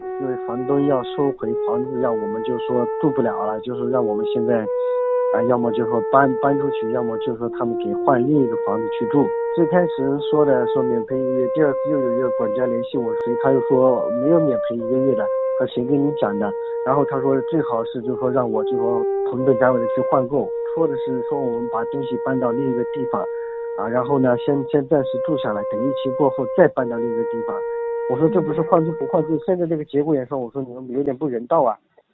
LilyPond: \new Staff \with { instrumentName = "horn" } { \time 4/4 \tempo 4 = 65 fis'4. gis'8 a'2 | gis'4 b'4 a'2 | f'4 ais'2 a'4 | c''2 ais'4 d''4 |
c''4 ais'2~ ais'8 gis'8 | g'4 c''4 ais'2~ | ais'2. c''4~ | c''4 ais'2. | }